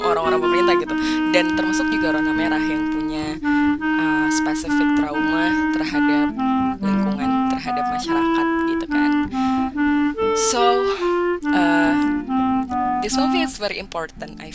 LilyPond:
\new Staff \with { instrumentName = "clarinet" } { \time 4/4 \tempo 4 = 142 gis'8 fis'8 f'4 dis'2~ | dis'1 | d'4 dis'2 d'4 | dis'2 d'4 c'4 |
g4 c'4 b4 e'4~ | e'4 d'4 c'4 d'4 | a'4 g'4 f'4 d'4~ | d'4 c'4 b4 c'4 | }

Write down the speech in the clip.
orang-orang pemerintah gitu. Dan termasuk juga Rona Merah yang punya uh, spesifik trauma terhadap lingkungan, terhadap masyarakat gitu kan. So, uh, this movie is very important I